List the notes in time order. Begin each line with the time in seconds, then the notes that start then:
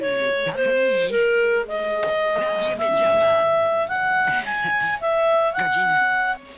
0.00 C#5
0.54 C5
1.10 A#4
1.68 D#5
2.78 E5
3.88 F#5
4.44 G#5
5.00 E5
5.53 F#5